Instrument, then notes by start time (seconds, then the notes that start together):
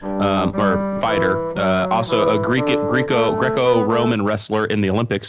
bassoon
0.01 G2
0.52 G3
1.04 E3
1.54 F#3
2.06 E3
2.55 D3
3.08 A3
3.63 B3
3.89 A3